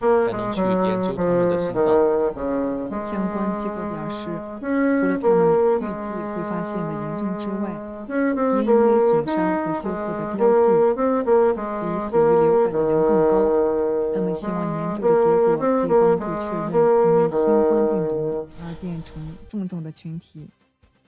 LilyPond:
\new Staff \with { instrumentName = "bassoon" } { \time 4/4 \tempo 4 = 104 ais8 gis8 fis4 f4 dis4 | cis4 gis2. | cis'4 ais4 gis2~ | gis2 cis'8 c'8 ais4 |
dis'4 gis4 ais4 c'8 ais8 | gis4 ais4 dis2~ | dis4 gis4 ais4 c'8 ais8 | gis4 ais4 dis2 | }